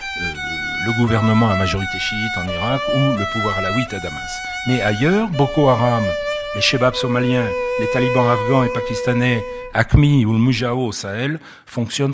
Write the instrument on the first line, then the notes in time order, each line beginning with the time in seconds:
violin
0.00 G5
0.34 F#5
1.07 E5
1.76 F#5
2.46 D5
3.17 E5
3.88 F#5
5.33 D5
6.91 B4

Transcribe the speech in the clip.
euh, le gouvernement à majorité chiite en Irak ou le pouvoir alaouite à Damas. Mais ailleurs, Boko Haram, les Shebabs somaliens, les talibans afghans et pakistanais, ACMI ou le Mujao au Sahel, fonctionnent